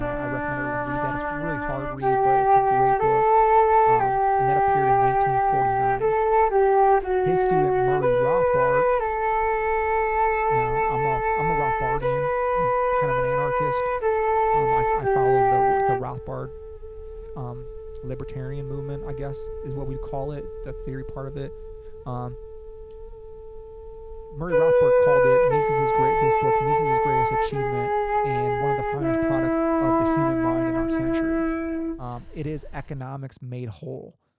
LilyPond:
\new Staff \with { instrumentName = "flute" } { \time 4/4 \tempo 4 = 60 d'2 g'4 a'4 | g'2 a'8 g'8 fis'4 | b'4 a'2. | b'2 a'4 g'4 |
a'1~ | a'1~ | a'8 b'4 a'2 gis'8~ | gis'4 e'2. | }